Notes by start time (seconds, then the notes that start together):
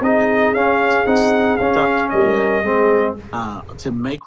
0.00 C4 D#4 G#4 D#5
0.52 C#4 F5
1.06 C4 D#4 F#5
1.56 C#4 F5
2.09 G3 A#4 D#5
2.62 G#3 C4 G#4